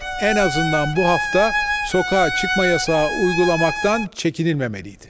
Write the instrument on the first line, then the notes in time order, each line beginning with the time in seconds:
violin
0.00 F#5
0.95 G#5
1.90 F#5
2.86 G#5